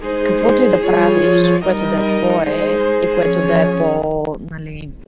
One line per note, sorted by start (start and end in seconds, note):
0.00 0.81 G#3
0.00 0.82 D#4
0.00 1.60 G#4
0.00 0.82 C5
0.82 1.22 G3
0.82 1.61 F4
0.82 1.61 C#5
1.22 1.62 F3
1.60 2.41 G3
1.60 3.21 D#4
1.60 2.40 A#4
1.60 2.41 D#5
2.41 3.21 G#3
2.41 4.04 G#4
2.41 3.21 C5
3.21 4.01 F3
3.21 4.02 C#4
3.21 4.00 C#5